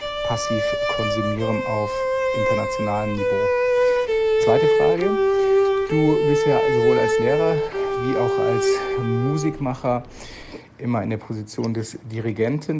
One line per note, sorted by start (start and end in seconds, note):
0.00 1.36 D5
1.39 3.17 C5
3.17 4.07 B4
4.07 4.98 A4
5.00 5.88 G4
5.88 7.70 A4
7.72 9.54 G4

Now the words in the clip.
passiv konsumieren auf internationalem Niveau? Zweite Frage. Du bist ja sowohl als Lehrer wie auch als Musikmacher immer in der Position des Dirigenten.